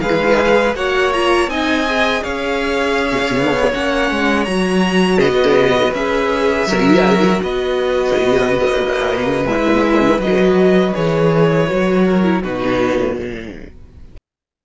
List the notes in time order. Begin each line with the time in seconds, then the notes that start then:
0.00 G#3 G#4 B4 F5
0.75 A#3 F#4 C#5 F#5
1.13 F4 A#5
1.47 C4 D#4 D#5 G#5
1.86 G#4
2.22 C#4 C#5 F5
3.37 B3
3.73 A#3 C#4 F#5
4.11 G#3
4.44 F#3 F#4 A#5
5.19 B3 B4 D#5
5.92 C#4 G#4 E5
6.66 F#3 F#4 A#4
7.42 B3 B4 D#5
8.70 A#3
9.45 G#3 E4 E5
10.18 F#3 F#4 D#5
10.94 E3 G#4 C#5
11.67 F#3 F#4
12.05 A#4
12.23 E4
12.42 B2 D#4 F#4 B4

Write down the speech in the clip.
entendías antes. Y así mismo fue. Este, seguí ahí, seguí dando, ahí mismo, este, me acuerdo que, que,